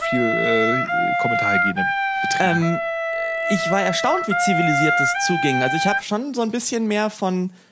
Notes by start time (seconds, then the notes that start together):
0.00 E5
0.87 F5
1.75 G5
2.61 E5
4.29 F5
5.14 G5